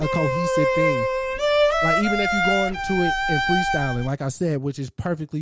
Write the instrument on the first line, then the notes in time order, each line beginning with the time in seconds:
violin
0.02 C5
1.38 D5
1.71 E5
2.02 F5
2.73 G5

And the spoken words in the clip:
a cohesive thing. Like even if you go into it and freestyling, like I said, which is perfectly